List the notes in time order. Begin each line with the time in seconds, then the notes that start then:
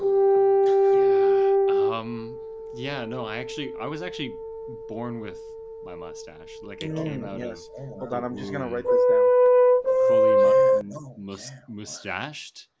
0.00 G4
1.94 A4
8.84 B4
9.85 C5